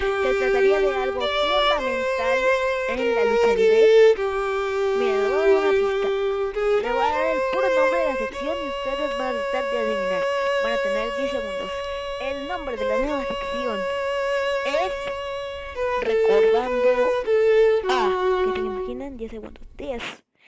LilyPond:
\new Staff \with { instrumentName = "violin" } { \time 4/4 \tempo 4 = 101 g'2 d''4 c''4~ | c''4 ais'4 a'4 g'4~ | g'2. gis'8 ais'8 | c''2 cis''2~ |
cis''1~ | cis''4. c''8 cis''2~ | cis''2~ cis''8 b'8 a'4 | b'4 a'4 fis'2 | }